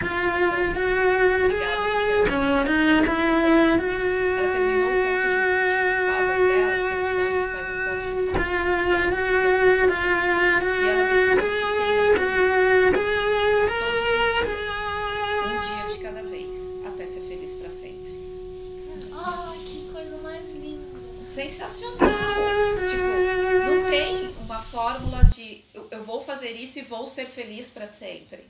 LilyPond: \new Staff \with { instrumentName = "cello" } { \time 4/4 \tempo 4 = 79 f'4 fis'4 gis'4 cis'8 dis'8 | e'4 fis'2.~ | fis'2. f'4 | fis'4 f'4 fis'4 gis'4 |
fis'4 gis'4 ais'4 gis'4~ | gis'4 fis'2.~ | fis'1~ | fis'4 gis'4 fis'2 | }